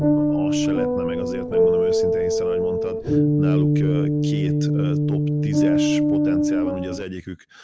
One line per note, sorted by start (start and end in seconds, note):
0.00 0.74 D4
0.74 1.50 B3
1.51 3.02 A3
3.07 5.52 D3
5.52 6.63 D4
6.63 7.01 C#4